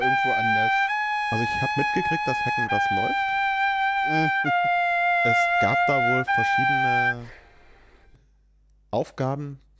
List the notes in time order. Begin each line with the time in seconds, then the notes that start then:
0.00 G5
0.88 G#5
2.68 G5
4.45 F5
6.26 G5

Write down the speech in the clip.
irgendwo anders? also ich habe mitgekriegt, dass Hacken das läuft. Es gab da wohl verschiedene Aufgaben,